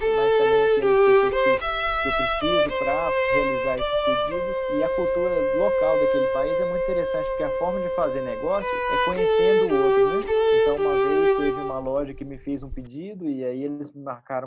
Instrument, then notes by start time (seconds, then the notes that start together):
violin
0.00 A4
0.81 G4
1.31 C5
1.60 E5
2.41 D5
2.69 C5
3.77 D5
4.30 C5
8.60 B4
9.16 A4
9.69 G4
10.27 A4
10.76 G4